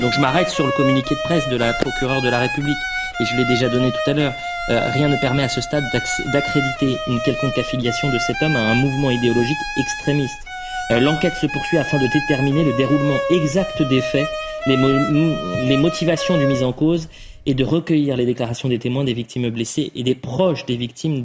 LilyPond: \new Staff \with { instrumentName = "violin" } { \time 4/4 \tempo 4 = 115 f''8 dis''8 cis''4 dis''4 f''8 fis''8 | gis''4 fis''4 f''4 dis''4 | f''2. fis''4 | f''4 dis''2 f''4 |
g''4 gis''2. | fis''2 gis''2 | cis''2 dis''2 | e''4 dis''2 cis''4 | }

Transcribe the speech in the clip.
Donc je m'arrête sur le communiqué de presse de la procureure de la République, et je l'ai déjà donné tout à l'heure. Euh, rien ne permet à ce stade d'accréditer une quelconque affiliation de cet homme à un mouvement idéologique extrémiste. Euh, l'enquête se poursuit afin de déterminer le déroulement exact des faits, les, les motivations du mis en cause et de recueillir les déclarations des témoins, des victimes blessées et des proches des victimes